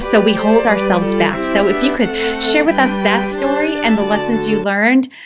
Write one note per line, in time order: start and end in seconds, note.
0.00 0.32 G4
0.00 0.65 G4
0.00 0.34 B4
0.00 1.30 D5
0.34 0.66 A4
0.34 0.66 C5
0.66 1.32 G3
0.66 0.99 G4
0.66 1.00 B4
1.00 1.34 F4
1.00 1.33 A4
1.30 1.65 C4
1.30 1.66 E4
1.30 2.00 G4
1.30 1.97 E5
1.66 1.99 B3
1.66 2.00 D4
1.99 2.66 A3
1.99 2.67 C4
1.99 2.66 A4
1.99 2.66 F#5
2.66 3.30 G3
2.66 2.99 D4
2.66 3.33 B4
2.66 3.32 G5
2.99 3.96 G4
3.30 3.96 D4
3.30 4.64 A5
3.36 3.67 C5
3.67 3.84 D5
3.86 3.98 E5
3.96 4.64 D3
3.96 4.63 F#4
3.96 4.31 D5
4.35 4.64 A4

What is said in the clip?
So we hold ourselves back. So if you could share with us that story and the lessons you learned,